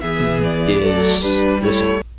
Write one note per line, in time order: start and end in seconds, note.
0.00 0.82 E3
0.00 0.80 B3
0.00 0.81 G#4
0.00 0.40 E5
0.43 1.21 D5
0.80 1.21 F#3
0.80 1.20 A3
0.80 1.21 A4
1.21 2.01 G3
1.21 1.61 G3
1.21 1.61 D4
1.21 1.61 B4
1.61 2.02 A3
1.61 2.01 E4
1.61 2.02 C#5